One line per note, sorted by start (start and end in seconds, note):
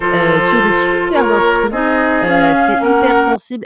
0.00 1.13 F3
0.00 1.70 F4
0.00 1.12 A4
0.00 1.11 C5
1.11 1.70 A#3
1.11 1.70 A#4
1.11 1.68 C#5
1.70 2.23 C4
1.70 2.27 D#4
1.70 2.82 G#4
1.70 2.27 D#5
2.23 2.80 C#4
2.23 3.36 C#4
2.23 2.83 F5
2.80 3.36 A#3
2.80 3.36 A#4
2.80 3.36 F#5